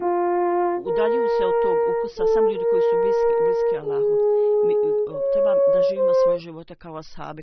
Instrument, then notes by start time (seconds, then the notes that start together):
horn
0.00 F4
0.85 A#4
2.16 A4
2.54 A#4
3.83 G#4
5.11 C#5
5.95 C5